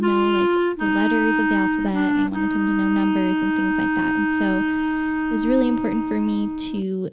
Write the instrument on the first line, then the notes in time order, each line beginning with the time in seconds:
clarinet
0.00 F4
0.76 D#4
1.91 D4
2.31 D#4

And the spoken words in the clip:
know like the letters of the alphabet. I wanted him to know numbers and things like that. And so it was really important for me to